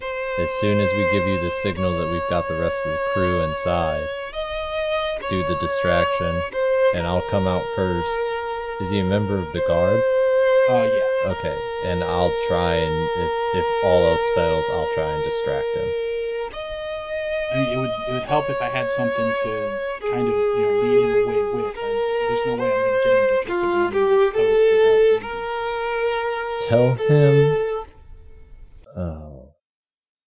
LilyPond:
\new Staff \with { instrumentName = "violin" } { \time 4/4 \tempo 4 = 69 c''2 cis''2~ | cis''4 dis''4 cis''4. c''8 | ais'2. c''4~ | c''4 ais'2.~ |
ais'2. dis''4~ | dis''4 cis''2 gis'4~ | gis'4 ais'4 c''4 f'8 g'8 | a'4 ais'2 a'4 | }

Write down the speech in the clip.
As soon as we give you the signal that we've got the rest of the crew inside, do the distraction, and I'll come out first. Is he a member of the guard? Uh, yeah. Okay, and I'll try and if, if all else fails, I'll try and distract him. I mean, it would it would help if I had something to kind of you know lead him away with. I, there's no way I'm going to get him to just abandon his post without a reason. Tell him. Oh.